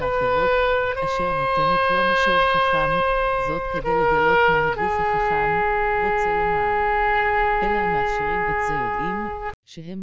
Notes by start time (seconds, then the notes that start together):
0.00 B4
0.95 C5
3.84 A#4
4.76 G#4